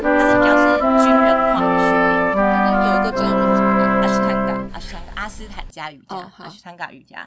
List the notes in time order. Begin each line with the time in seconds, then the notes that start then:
0.00 B3 D4 G4 D5
0.38 F4
0.79 C4 E4 E5
1.55 F3 A4 D5
2.32 G3 B3 G4
2.72 F4
3.11 C3 G3 E4 C5